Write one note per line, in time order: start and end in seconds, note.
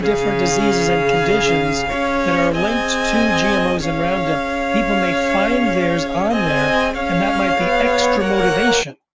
0.00 1.90 C#3
0.00 1.87 C#4
0.00 1.88 G#4
0.00 2.52 F5
1.87 2.52 C#4
1.87 8.19 G#4
1.87 2.51 C#5
2.52 3.78 C4
2.52 3.79 D#5
2.52 3.79 G#5
3.79 6.31 C#4
3.79 6.30 C#5
3.79 6.32 F5
6.30 6.94 C4
6.30 6.93 D#5
6.30 6.94 G#5
6.94 7.57 C#4
6.94 8.83 C#5
6.94 8.20 F5
7.58 8.21 B3
8.20 8.83 A#3
8.20 8.83 A#4
8.20 8.83 F#5